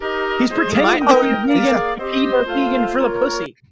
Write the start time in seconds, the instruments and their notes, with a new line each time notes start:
0.00 bassoon D#4, clarinet G4, oboe A#4, flute D#5
0.49 bassoon G#3, clarinet G#4, oboe C5
0.73 oboe D5, flute F5
0.97 bassoon D#3, clarinet A#4, oboe D#5, flute G5
1.47 bassoon A#3, oboe D5, flute F5
1.71 clarinet G#4
1.97 bassoon C4, clarinet G4, oboe C5, flute D#5
2.44 bassoon A3, clarinet F4, flute F5
2.98 bassoon A#3, oboe A#4, flute C#5